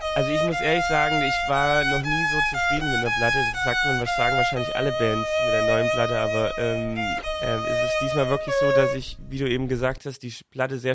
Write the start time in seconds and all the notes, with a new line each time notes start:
0.00 D#5
0.51 F5
1.52 F#5
2.04 G#5
2.53 F5
2.80 F#5
3.05 G#5
3.53 F#5
4.05 F5
4.56 D#5
6.95 F5
7.23 D#5
8.47 C#5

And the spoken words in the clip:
Also ich muss ehrlich sagen, ich war noch nie so zufrieden mit einer Platte. Das sagt man, was sagen wahrscheinlich alle Bands mit der neuen Platte, aber ähm, ähm, es ist diesmal wirklich so, dass ich, wie du eben gesagt hast, die Platte sehr